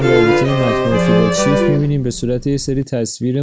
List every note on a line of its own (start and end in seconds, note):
0.00 0.44 D3
0.00 0.46 F4
0.00 0.24 A4
0.00 0.44 F5
0.26 0.48 B4
0.44 0.90 C3
0.44 0.89 G4
0.44 1.35 C5
0.44 0.88 D#5
0.89 1.35 F3
0.89 1.34 G#4
0.89 1.82 D5
1.35 1.80 G3
1.35 1.58 G4
1.35 1.79 B4
1.58 1.80 F4